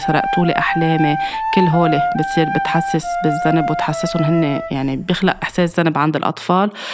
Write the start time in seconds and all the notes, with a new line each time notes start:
0.00 G5
0.43 F5
0.66 G5
1.31 A5
1.72 F5
2.13 G5
3.01 F5
3.87 E5